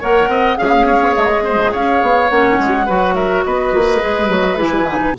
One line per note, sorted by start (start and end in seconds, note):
0.00 0.28 A#3
0.00 0.57 A#4
0.00 0.29 C#5
0.00 0.57 F#5
0.28 0.57 C4
0.28 0.58 D#5
0.57 1.14 C#4
0.57 2.28 G#4
0.57 1.14 F5
0.57 0.86 F5
0.86 1.43 C#5
1.15 1.74 G#3
1.15 1.72 D#5
1.43 1.71 C5
1.71 2.02 C#4
1.71 2.85 C#5
1.71 2.29 F5
2.02 2.30 B3
2.29 2.58 A#3
2.29 2.86 C#4
2.29 3.14 F#5
2.58 2.87 G#3
2.85 3.45 F#3
2.85 3.99 F#4
2.85 3.14 B4
3.14 3.44 A#4
3.14 3.43 E5
3.43 3.74 B3
3.43 5.14 B4
3.43 4.57 D#5
3.74 4.02 A#3
3.99 4.29 G#3
3.99 4.28 G#4
4.29 4.57 F#3
4.29 4.57 F#4
4.57 5.14 E3
4.57 4.85 E4
4.57 5.14 G#5
4.87 5.14 D#4